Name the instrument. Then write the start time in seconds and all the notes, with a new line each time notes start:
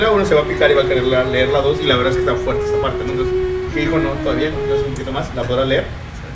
viola
0.00 G#4
0.40 F#4
1.23 G#4
1.66 F#4
2.48 G#4
2.88 F#4
3.71 E4
4.13 D#4
4.52 G#4